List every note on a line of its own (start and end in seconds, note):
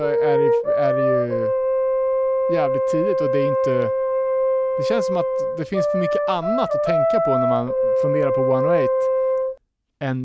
0.00 0.64 A#4
0.64 1.28 D5
1.29 5.73 C5
5.73 6.37 D5
6.41 6.70 E5
6.70 6.85 D5
6.85 7.65 E5
7.66 9.57 C5